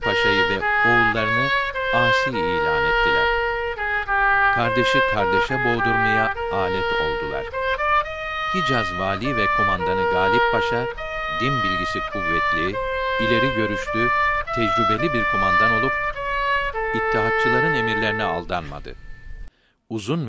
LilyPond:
\new Staff \with { instrumentName = "oboe" } { \time 4/4 \tempo 4 = 104 ais'4 gis'4 cis''4 c''4 | ais'2~ ais'8 gis'8 g'4 | c''4 ais'8 gis'8 g'4 ais'4~ | ais'4 c''8 d''8 dis''2 |
d''4 ais'2 dis''4~ | dis''4 d''4 c''2 | d''4 e''4 d''2 | cis''4 a'2. | }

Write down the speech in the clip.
Paşa'yı ve oğullarını asi ilan ettiler. Kardeşi kardeşe boğdurmaya alet oldular. Hicaz vali ve kumandanı Galip Paşa din bilgisi kuvvetli, ileri görüşlü, tecrübeli bir kumandan olup İttihatçıların emirlerine aldanmadı. Uzun